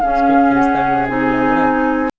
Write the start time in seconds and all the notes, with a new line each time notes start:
0.00 C#4 G#4 F5
0.54 F#5
1.07 C4 D#4 G#5